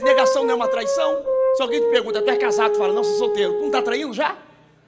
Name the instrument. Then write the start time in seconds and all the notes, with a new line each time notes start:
horn
0.01 C5
0.39 A#4
0.61 C5
0.81 C#5
1.24 C5
1.65 A#4
2.05 G#4